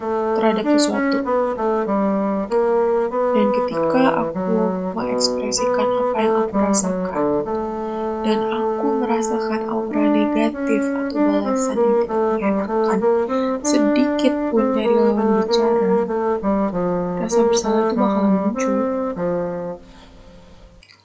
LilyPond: \new Staff \with { instrumentName = "bassoon" } { \time 4/4 \tempo 4 = 97 a4 d'8 cis'8 b8 a8 g4 | ais4 b4 e4 fis4 | b,4 b4 a8 g8 fis8 d8 | a1 |
d'4 cis'4 d'8 c'8 ais8 a8 | g8 a8 ais8 c'8 d'4. c'8 | ais8 a8 ais4 a8 g8 f4 | ais8 a8 g4 c'4 f4 | }